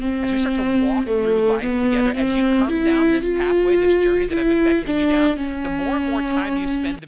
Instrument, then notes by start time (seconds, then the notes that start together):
viola
0.00 C4
1.07 A3
1.62 B3
2.14 C4
2.68 E4
3.22 F4
4.30 E4
4.86 D4
5.36 C#4